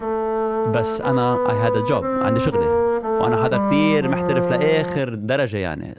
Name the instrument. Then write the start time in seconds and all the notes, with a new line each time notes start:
bassoon
0.00 A3
1.00 B3
2.00 C4
2.51 A#3
3.01 A3
3.50 G3
4.00 F3